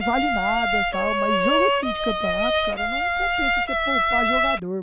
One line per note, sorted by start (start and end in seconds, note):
0.00 0.92 F5
0.92 1.83 C#5
1.83 2.75 D#5
2.77 3.67 F5
3.67 4.59 E5